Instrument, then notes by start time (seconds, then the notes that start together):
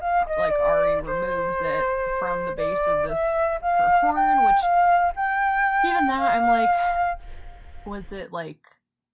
flute
0.00 F5
0.26 D#5
0.50 D5
1.06 C5
2.56 D5
3.08 E5
3.61 F5
4.14 G5
4.61 F5
5.15 G5
6.17 F5